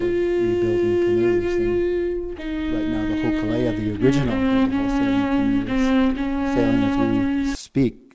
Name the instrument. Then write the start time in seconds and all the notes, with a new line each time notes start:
viola
0.00 F4
2.38 D#4
4.00 C#4
4.29 C4
4.71 C#4
5.67 C4
6.16 C#4